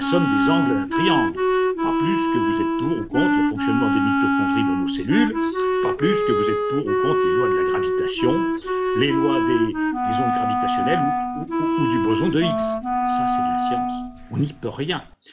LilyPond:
\new Staff \with { instrumentName = "clarinet" } { \time 4/4 \tempo 4 = 136 cis'2 e'4 fis'4 | e'2. d'4 | cis'2.~ cis'8 d'8 | e'8 fis'4 gis'2 fis'8~ |
fis'2~ fis'8 e'4 fis'8~ | fis'8 e'4. dis'8 b4.~ | b2 e'2 | a4 b2. | }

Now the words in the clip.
somme des angles d'un triangle pas plus que vous êtes pour ou contre le fonctionnement des mitochondries dans nos cellules, pas plus que vous êtes pour ou contre les lois de la gravitation, les lois des, ondes gravitationnelles ou, du boson de Higgs. Ça, c'est de la science. On n'y peut rien.